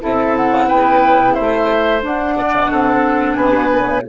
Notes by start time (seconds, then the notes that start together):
0.00 C4 E4 A4 E5
0.36 F#5
0.67 B3 B4 G5
1.34 A3 C5 E5
2.01 D4 F#5
2.37 D5
2.70 C4 A4
3.34 B3 B4 G#5